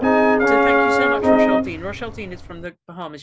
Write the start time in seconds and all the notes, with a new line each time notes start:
0.00 C4 D#4 G#4 G#5
0.39 C#4 F5
1.21 C4 D#4 D#5